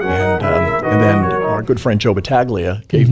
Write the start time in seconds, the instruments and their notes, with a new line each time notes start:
0.00 tuba F#3, trombone C#4, horn A#4, trumpet F#5
0.19 trombone D#4
0.39 tuba C#3, trombone E4, horn G#4, trumpet E5
0.63 horn A#4
0.82 tuba D#3, trombone F#4, horn B4, trumpet D#5
1.03 tuba E3
1.22 tuba F#3, horn A#4, trumpet C#5
1.42 trombone D#4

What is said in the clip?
And um, and then our good friend Joe Battaglia gave mm-hmm.